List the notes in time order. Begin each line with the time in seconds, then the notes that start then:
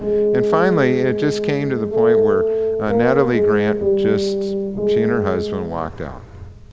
0.00 G#3
1.90 A3
2.89 A#3
3.32 G#3
3.80 G3
4.76 G#3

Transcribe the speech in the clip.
And finally, it just came to the point where uh, Natalie Grant just she and her husband walked out.